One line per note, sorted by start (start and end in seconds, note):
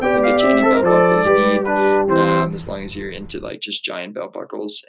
0.00 0.42 B3
0.00 0.62 G4
0.00 0.64 D5
0.00 0.21 G5
0.22 0.39 F5
0.39 0.82 C4
0.39 0.81 E5
0.62 0.72 A4
0.62 1.26 C5
0.73 0.83 A#4
0.82 1.23 F3
0.82 1.25 A4
0.82 1.64 D5
1.24 2.07 G3
1.24 1.66 G4
1.24 1.66 B4
1.64 2.07 D4
1.64 2.50 G4
1.64 2.05 B4
2.07 2.49 E3
2.07 2.49 C4
2.07 2.51 C5